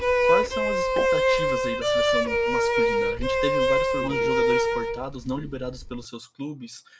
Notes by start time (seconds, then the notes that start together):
0.00 B4
0.50 C5
1.81 D5
2.26 A#4
3.21 C5
4.09 A#4